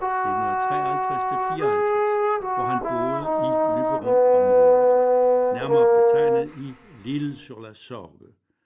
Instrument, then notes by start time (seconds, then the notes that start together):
trombone
0.00 F#4
1.59 G#4
2.41 F#4
2.83 E4
3.22 D#4
4.02 B3
5.65 A#3